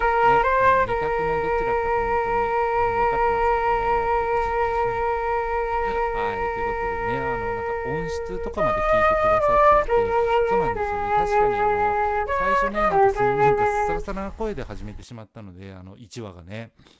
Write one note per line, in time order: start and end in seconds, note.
0.00 0.43 A#4
0.43 0.87 C5
0.87 8.53 A#4
8.56 9.40 D#5
9.40 9.84 D5
9.88 10.75 A#4
10.75 12.26 G#4
12.26 12.70 C#5
12.73 12.90 D#5
12.90 13.12 G4
13.15 14.03 G#4